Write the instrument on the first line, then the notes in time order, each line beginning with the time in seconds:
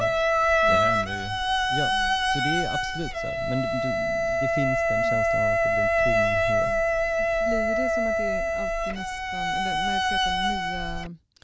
violin
0.00 E5
1.06 F#5
3.13 E5
8.95 F#5